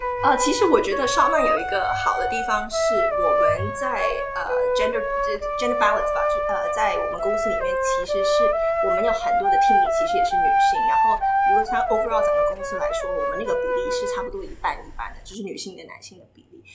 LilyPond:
\new Staff \with { instrumentName = "flute" } { \time 4/4 \tempo 4 = 134 b'2 cis''4 dis''8 fis''8~ | fis''2 e''4 d''4 | cis''2 b'4 cis''4 | d''1 |
e''4 c''4 d''4 e''4~ | e''8 f''8 g''4 e''8 f''8 g''4 | a''4 g''4 fis''8 e''8 d''4 | cis''8 d''16 e''16 cis''4 b'2 | }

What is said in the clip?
呃，其实我觉得稍曼有一个好的地方是，我们在呃 gender gender balance 吧，就呃在我们公司里面，其实是我们有很多的 team 里其实也是女性。然后如果像 overall 整个公司来说，我们那个比例是差不多一半一半的，就是女性跟男性的比例。